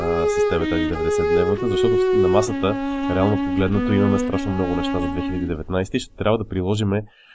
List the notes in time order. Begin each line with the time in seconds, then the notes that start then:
0.00 G#4
0.60 D#4
0.93 G#4
1.57 F#4
2.47 C#4
3.73 B3
4.32 C#4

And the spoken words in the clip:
с тебе тази 90-дневната, защото на масата, реално погледнато, имаме страшно много неща за 2019 и ще трябва да приложиме